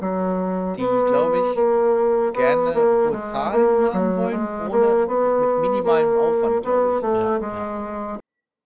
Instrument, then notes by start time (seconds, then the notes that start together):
bassoon
0.00 F#3
0.78 B3
1.54 A#3
2.33 B3
2.73 A#3
3.11 G#3
3.51 A#3
3.92 F#3
4.31 G#3
4.71 A#3
5.07 B3
5.83 A#3
6.64 B3
7.01 A3
7.40 G#3